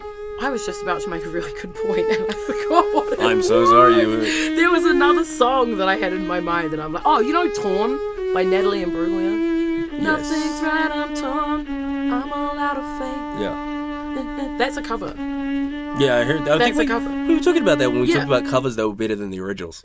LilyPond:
\new Staff \with { instrumentName = "viola" } { \time 4/4 \tempo 4 = 103 gis'2. a'4 | gis'4. fis'8 f'4 dis'4 | f'4 dis'2. | gis'2 fis'4 e'4~ |
e'4 d'2. | cis'4 d'2.~ | d'2 cis'4 d'4~ | d'4 cis'4 d'4 cis'4 | }